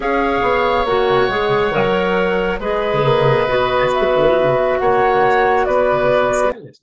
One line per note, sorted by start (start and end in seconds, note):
0.00 0.40 C#4
0.00 0.86 G#4
0.00 2.60 C#5
0.00 0.86 F5
0.42 0.85 B3
0.85 1.28 A#3
0.85 1.30 F#4
0.85 2.60 F#5
1.28 1.71 G#3
1.28 1.72 G#4
1.72 2.59 F#3
1.72 2.59 A#4
2.59 3.02 G#3
2.59 3.47 G#4
2.59 4.77 B4
2.59 3.91 D#5
3.04 3.47 A#3
3.47 4.79 B3
3.47 6.52 F#4
3.92 4.78 E5
4.78 5.66 A#3
4.78 5.66 C#5
4.78 5.64 F#5
5.64 6.52 B3
5.64 6.52 B4
5.64 6.51 D5